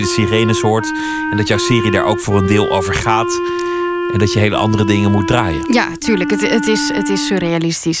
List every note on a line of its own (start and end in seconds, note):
0.00 0.75 F4
0.75 1.49 D#4
1.49 2.24 F4
2.27 3.01 G4
3.01 4.49 F4
4.49 5.99 E4
6.00 7.50 D4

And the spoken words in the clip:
de sirenes hoort en dat jouw serie daar ook voor een deel over gaat en dat je hele andere dingen moet draaien. Ja, tuurlijk. Het, het, is, het is surrealistisch.